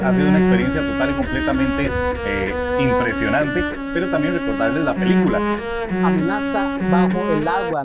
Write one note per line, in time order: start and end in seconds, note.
0.00 0.60 F#3
0.60 1.22 C#4
1.25 1.54 D#4
1.54 1.85 C#4
1.87 2.15 B3
2.15 2.46 A#3
2.49 3.09 B3
3.09 3.40 C#4
3.43 3.74 D4
3.75 4.96 C#4
4.96 5.27 F#3
5.27 5.57 G#3
5.57 5.88 A#3
5.90 6.19 F#3
6.19 6.79 C#4
6.79 7.10 F#3
7.12 7.42 G#3
7.42 7.73 A#3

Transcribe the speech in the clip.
ha sido una experiencia total y completamente eh, impresionante. Pero también recordarles la película. Amenaza bajo el agua.